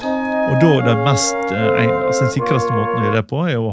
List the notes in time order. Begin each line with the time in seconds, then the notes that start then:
0.00 C4 D#4 D#5 G#5
0.78 C#4 G#4 F5
1.19 A#4
1.53 A3 C4 C5
2.37 A#3 F4 A#4 C#5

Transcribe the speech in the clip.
Og da det mest, eh, altså Den sikreste måten å gjøre det på, er å